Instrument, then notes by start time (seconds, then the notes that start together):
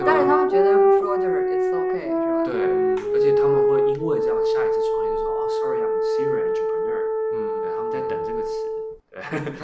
horn
0.00 F#4
0.50 G4
1.00 F#4
2.00 E4
2.50 F#4
3.00 G#4
3.98 A4